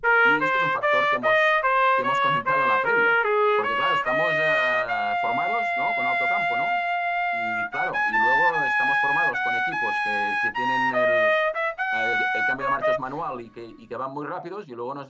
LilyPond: \new Staff \with { instrumentName = "trumpet" } { \time 4/4 \tempo 4 = 148 ais'4 c''4 d''4 dis''4 | c''4 cis''4 c''4 ais'4 | gis'4 cis''4 dis''2 | f''1~ |
f''2. fis''8 gis''8 | a''4 gis''2 fis''4 | gis''2 ais''4 dis''4~ | dis''8 e''8 fis''2 cis''8 dis''8 | }